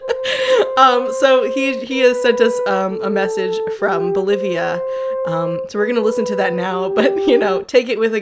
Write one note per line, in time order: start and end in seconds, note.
0.00 1.89 C5
1.89 2.84 B4
2.88 3.79 A4
3.79 4.26 G4
4.29 5.71 C5
5.75 6.68 B4
6.68 7.64 G4